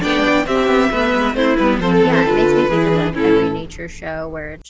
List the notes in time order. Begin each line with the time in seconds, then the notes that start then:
0.00 B3 D4 D5 G5
0.46 C4 G4 E5
0.67 B3
0.91 A3 B3 B4
1.15 G#3
1.33 A3 C4 E4 C5
1.57 G3 B3 B4
1.79 F3 C4 A4 C5
1.92 A4
2.03 E3
2.13 C5
2.25 D3 F4 B4
2.68 E3 E4 G#4
2.92 D4
3.13 A2 C#4 E4 A4